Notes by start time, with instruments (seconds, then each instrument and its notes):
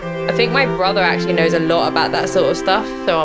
0.00 cello E3, viola G4, violin G4 C5
0.43 violin A#4
0.81 cello F3, viola C4, violin F4 A4
1.61 cello C3, violin E4 G4
2.45 cello C4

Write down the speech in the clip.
I think my brother actually knows a lot about that sort of stuff, so I